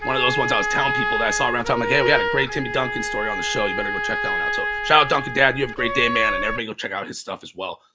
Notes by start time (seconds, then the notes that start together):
0.00 G#4
1.64 A#4
2.47 G#4
5.77 C#5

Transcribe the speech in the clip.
One of those ones I was telling people that I saw around town. like, hey, we had a great Timmy Duncan story on the show. You better go check that one out. So shout out Duncan Dad. You have a great day, man. And everybody go check out his stuff as well.